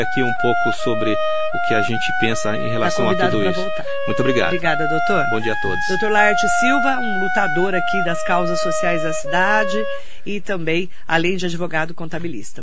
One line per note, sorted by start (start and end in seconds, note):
0.00 0.37 F#5
0.37 0.75 F5
0.78 1.51 D#5
1.51 1.89 F5
1.91 2.29 F#5
2.29 3.83 D#5
3.84 4.61 C#5
4.62 5.39 F5
5.39 6.16 G#5
6.16 6.92 F5
6.92 7.69 F#5
7.70 8.07 F5
8.07 9.22 D#5
9.23 10.00 C#5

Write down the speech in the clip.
aqui um pouco sobre o que a gente pensa em relação a convidado tudo isso. voltar. Muito obrigado. Obrigada, doutor. Bom dia a todos. Doutor Laerte Silva, um lutador aqui das causas sociais da cidade e também, além de advogado contabilista.